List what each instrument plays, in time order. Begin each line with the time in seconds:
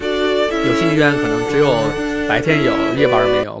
0.00 cello D4, viola F#4, violin A4 D5
0.50 cello C#4, viola E4, violin E5
0.95 cello D4, viola D4, violin F#5
1.48 cello D3
1.96 cello D4
2.43 cello C#4, viola E4, violin E5
2.95 cello B3, viola F#4, violin B4 D5